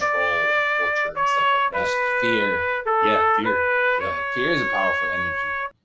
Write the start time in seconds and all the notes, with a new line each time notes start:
0.00 D5
1.15 C#5
1.72 B4
2.85 A4
3.44 B4
3.99 C#5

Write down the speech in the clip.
control and torture and stuff like that. just fear. yeah, fear. Yeah, fear is a powerful energy.